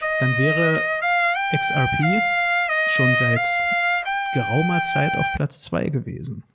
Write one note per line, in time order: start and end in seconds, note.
0.01 1.01 D#5
1.01 1.35 F5
1.35 2.02 G5
2.02 2.68 F5
2.68 3.36 D#5
3.36 4.03 F5
4.05 5.37 G5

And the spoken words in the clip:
dann wäre XRP schon seit geraumer Zeit auf Platz zwei gewesen.